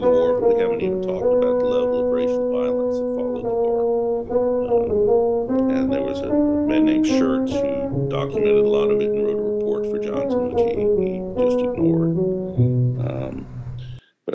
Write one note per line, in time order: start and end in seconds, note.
0.01 0.41 B3
0.41 0.80 A#3
0.80 1.20 F#3
1.20 3.43 B3
3.43 4.25 A#3
4.29 4.67 B3
4.67 4.87 A#3
4.88 5.07 G#3
5.07 5.47 A#3
5.48 5.87 C4
5.87 6.28 C#4
6.29 6.67 D4
6.67 7.07 D#4
7.08 7.49 C4
7.51 7.91 C#4
7.91 8.32 C#3
8.33 10.13 G#3
10.13 10.29 C#4
10.29 10.49 B3
10.53 10.73 A#3
10.75 10.95 G#3
10.95 11.35 F#3
11.36 11.76 B3
11.77 12.14 E3
12.14 12.55 F#3
12.56 12.97 B2